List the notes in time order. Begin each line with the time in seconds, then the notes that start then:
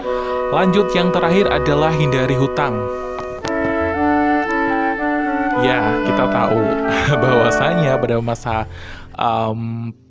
0.00 B3 F#4 B4 D#5
3.40 C#4 E4 A4 E5
3.93 D4 F#5
4.44 C#4 E4 A5
4.69 G5
4.96 D4 F#5
5.24 C#4
5.52 B3 B4
5.81 A3
6.02 G3 E5
6.53 A3 C#4 A4
6.82 G4
7.06 D3 A3 F#4 D5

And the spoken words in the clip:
Lanjut yang terakhir adalah hindari hutang. Ya, kita tahu bahwasanya pada masa um,